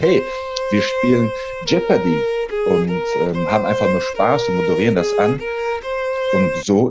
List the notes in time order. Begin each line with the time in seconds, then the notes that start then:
0.00 C5
1.65 A#4
2.50 G#4
2.87 A#4
3.33 C5
4.14 A#4
4.96 G#4
5.39 A#4
5.82 C5